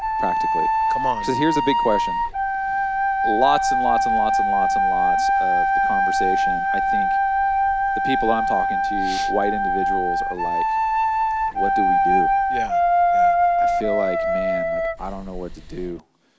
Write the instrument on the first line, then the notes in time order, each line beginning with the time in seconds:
flute
0.00 A5
1.13 A#5
2.32 G5
10.36 A5
11.54 G5
12.68 F5
13.81 E5